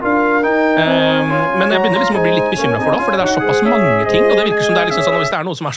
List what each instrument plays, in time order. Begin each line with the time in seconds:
0.00 tuba D4, trombone F4, horn A#4, trumpet F5
0.42 trombone D#4, tuba D#4, trumpet G5
0.85 tuba C4, horn C5, trumpet G#5
1.28 tuba C#4, trombone F4, horn C#5
1.69 tuba F#3, trombone F#4, trumpet A#5
1.94 trombone F4
2.11 tuba G#3, trombone D#4, horn C5, trumpet G#5
2.56 tuba A#3, trombone C#4, horn C#5
2.77 tuba C4, trombone D#4, horn D#5
2.98 tuba C#4, trombone F4, horn C#5
3.21 tuba D#4, trombone F#4, trumpet F#5
3.39 tuba G#3, trombone G#4, horn C5
3.62 tuba C#4, horn C#5, trumpet E5
4.04 tuba G#3, horn C5, trumpet D#5
4.48 horn D#5, trumpet G#5
4.89 tuba C#4, horn C#5, trumpet E5